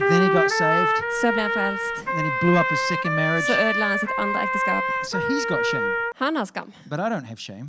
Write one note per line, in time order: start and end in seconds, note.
0.00 0.49 G4
0.49 1.00 A4
1.00 2.02 A#4
2.06 3.04 C5
3.04 4.05 D5
4.07 5.08 C5
5.12 6.12 A#4